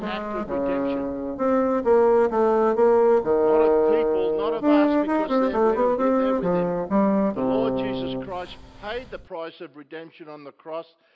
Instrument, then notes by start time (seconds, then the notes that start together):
bassoon
0.00 G#3
0.46 C#3
1.37 C4
1.84 A#3
2.30 A3
2.75 A#3
3.23 D#3
4.60 D4
5.06 D#4
5.28 C4
5.52 A3
5.74 B3
5.96 C4
6.41 F3
6.89 G3
7.33 C3